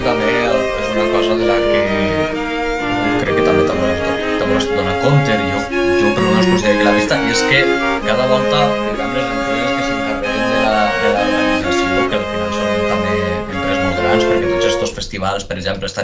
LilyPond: <<
  \new Staff \with { instrumentName = "violin" } { \time 4/4 \tempo 4 = 129 dis''2. d''4 | dis''4 f''2 dis''4~ | dis''2 f''2~ | f''16 gis''4 ais''4 gis''4 fis''8.~ |
fis''16 f''4 dis''2 f''8.~ | f''2 gis''4 fis''4 | gis''4 f''4 dis''2~ | dis''4 f''2 cis''4 | }
  \new Staff \with { instrumentName = "violin" } { \time 4/4 ais'4 c''2 ais'4~ | ais'2~ ais'8 gis'8 g'4 | gis'1~ | gis'16 cis''2 c''4 ais'8.~ |
ais'16 gis'8 ais'8 c''2 cis''8.~ | cis''2 dis''4 cis''4 | dis''4 cis''4 c''2~ | c''4 cis''4 c''4 ais'4 | }
  \new Staff \with { instrumentName = "viola" } { \time 4/4 g'2 f'2 | dis'2 d'4 ais4 | c'8 cis'8 dis'8 c'8 cis'2~ | cis'16 f'4 fis'8 f'8 dis'4 cis'8 dis'16~ |
dis'16 f'8 g'8 gis'2~ gis'8.~ | gis'2. ais'4 | dis'4 f'8 fis'8 gis'2~ | gis'2 f'2 | }
  \new Staff \with { instrumentName = "cello" } { \time 4/4 dis'8 d'8 c'8 ais8 a4 ais8 gis8 | g8 dis8 ais4 ais,4 dis4 | gis8 ais8 c'8 gis8 cis'2~ | cis'4~ cis'16 fis4 gis4 ais8 c'16~ |
c'16 cis'4 gis2 cis'8.~ | cis'2 c'4 ais4 | c'4 cis'4 gis2~ | gis4 cis'4 a4 ais4 | }
>>